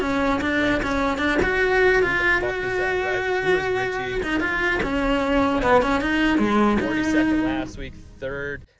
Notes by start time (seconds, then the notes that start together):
0.00 C#4
0.41 D4
0.82 C#4
1.18 D4
1.42 F#4
2.02 F4
2.41 F#4
4.22 D#4
4.40 F4
4.82 C#4
5.62 B3
5.82 C#4
6.01 D#4
6.37 G#3
6.80 D#4